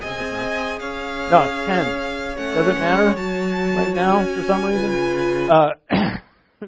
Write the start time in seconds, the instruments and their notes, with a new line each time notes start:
0.00 cello C4, viola G#4, violin D#5 G#5
0.79 cello C#4, violin C#5 F5
2.36 cello A3, viola C#4, violin F#5
2.78 cello G#3
3.16 cello F#3, viola F#4, violin A5
3.94 cello C#4, violin G#5
4.71 cello C#3, viola F4, violin B4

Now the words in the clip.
I think it's nine. No, it's ten. Doesn't matter right now for some reason. Uh,